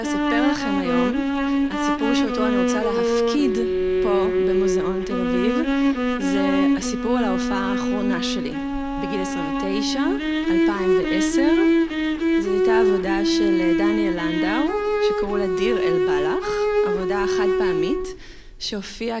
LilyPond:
\new Staff \with { instrumentName = "viola" } { \time 4/4 \tempo 4 = 106 d'4 cis'8 b8 cis'4 d'8 cis'8 | b4 ais4 fis2~ | fis4 b4 cis'8 b8 cis'4 | b2. cis'4~ |
cis'2 dis'8 e'8 fis'8 dis'8 | e'4 dis'8 e'8 fis'4 e'4~ | e'4 dis'4 gis'4 fis'4~ | fis'4 gis'4 fis'2 | }